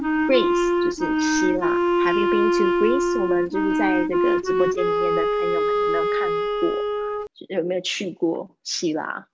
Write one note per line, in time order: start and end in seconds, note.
0.00 0.30 D#4
0.30 0.93 F4
0.97 1.58 D#4
1.58 3.48 F4
3.50 4.09 D#4
4.09 4.41 F4
4.42 4.74 F#4
4.75 7.27 G#4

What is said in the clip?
Greece 就是希腊，Have you been to Greece？我们就是在这个直播间里面的朋友们有没有看过？有没有去过希腊？